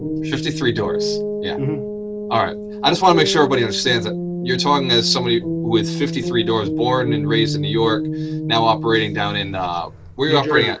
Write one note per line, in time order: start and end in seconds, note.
0.00 0.75 D#3
0.75 3.09 G#3
3.09 3.85 G3
3.85 5.40 F3
5.42 6.19 E3
6.21 6.60 F3
6.62 7.01 D#3
7.01 7.78 D3
7.78 9.34 D#3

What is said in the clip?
53 doors. Yeah. Mhm. All right. I just want to make sure everybody understands that you're talking as somebody with 53 doors, born and raised in New York, now operating down in uh, where you New operating Jersey.